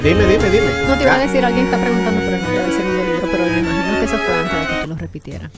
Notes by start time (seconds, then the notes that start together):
0.00 C4 D#4 G#4 D#5
0.39 C#4 F5
0.82 C#3
1.19 F#3 A#4 F#5
2.40 B3 D#4 B4
2.61 C#4 E4
2.83 D#4 F#4
3.06 B3 D#4
3.22 E4 G#5
3.44 D#4
3.63 C#4 C#5 A5
3.83 F#4 D#5
4.05 G#4 E5 G#5
4.24 B3
4.45 A#3 C#4 F#5
4.63 C4 D#4 D#5